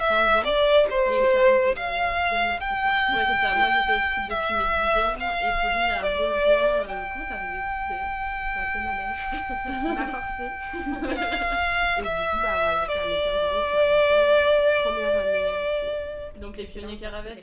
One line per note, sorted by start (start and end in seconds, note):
0.00 0.43 E5
0.44 0.86 D5
0.90 1.75 C5
1.76 2.60 F5
2.60 4.29 G5
4.29 5.15 E5
5.19 6.02 F5
6.02 6.87 D5
6.87 11.15 G5
11.15 12.01 F5
12.04 12.88 E5
12.88 16.31 D5